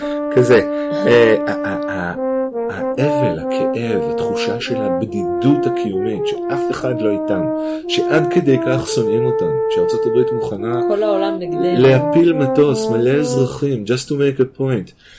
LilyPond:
\new Staff \with { instrumentName = "horn" } { \time 4/4 \tempo 4 = 142 d'1~ | d'4 c'4 ais8 c'8 d'4 | c'4 ais2 c'4 | f'2 fis'8 gis'8 f'4 |
dis'2~ dis'8 f'4. | e'4 a'2.~ | a'4 f'4 e'4 f'4 | d'4 c'4 a4 b4 | }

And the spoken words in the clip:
כזה. אה, האבל, הכאב, התחושה של הבדידות הקיומית, שאף אחד לא איתם, שעד כדי כך שונאים אותם, שארצות הברית מוכנה כל העולם נגדנו. להפיל מטוס מלא אזרחים, just to make a point.